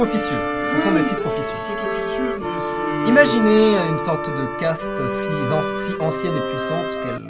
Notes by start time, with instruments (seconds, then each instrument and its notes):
0.00 bassoon D4, clarinet A4, oboe D5, flute F5
1.22 bassoon A3, oboe C#5, flute E5
1.80 clarinet G4
2.38 bassoon D3, clarinet F4, oboe A4, flute D5
4.79 bassoon G3, clarinet G4, oboe B4
5.98 bassoon C4, oboe C5, flute D#5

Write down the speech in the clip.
officieux. Ce sont Oui, des titres officieux. C'est officieux, mais c'est. Imaginez une sorte de caste si, an- si ancienne et puissante qu'elle